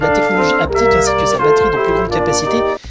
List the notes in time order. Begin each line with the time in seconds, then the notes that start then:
0.00 D4 A4 F5
0.35 C4
0.67 G3 A#3 A#4
0.73 E5
1.06 D5
1.38 A3 F4 A4 C5
1.74 E4 G4
2.07 A#3 D4 F4 D5
2.43 D#4 G4